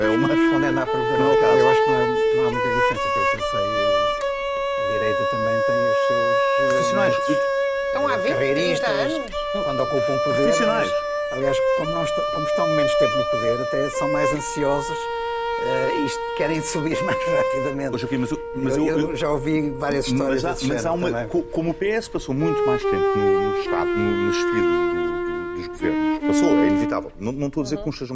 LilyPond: \new Staff \with { instrumentName = "violin" } { \time 4/4 \tempo 4 = 71 e'4 a'2 b'8 cis''8 | d''4 cis''2.~ | cis''2. d''4~ | d''4. c''8 d''2~ |
d''8 c''8 ais'2. | c''4 ais'2.~ | ais'2~ ais'8 gis'8 g'4 | f'2~ f'8 dis'8 d'4 | }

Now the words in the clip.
É uma... Respondendo à pergunta, Não é o Raquel, caso. eu acho que não, é- não há muita diferença. Pelo que eu sei, o- a direita também tem os seus eh, Profissionais. métodos, Estão há eh, 20, 30 carreiristas, anos. Quando ocupam poder. Profissionais. mas, aliás, como, não está- como estão menos tempo no poder, até são mais ansiosos eh, est- querem subir mais rapidamente. Mas mas eu, eu- eu já ouvi várias histórias Mas, há, mas há uma. também. Como o PS passou muito mais tempo no, no Estado, no, na chefia do- do- do- dos governos, passou, é inevitável. Não, não estou a dizer que uns sejam